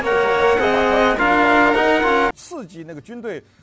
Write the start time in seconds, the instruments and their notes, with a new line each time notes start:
0.00 cello A#3, trombone A#4, violin C#5, trumpet F#5
0.59 cello C4, trombone G#4, violin D#5
1.17 cello D4, trombone F4, violin A#4, trumpet F5
1.74 cello D#4, trombone D#4, trumpet F#5
2.03 cello C#4, trombone F4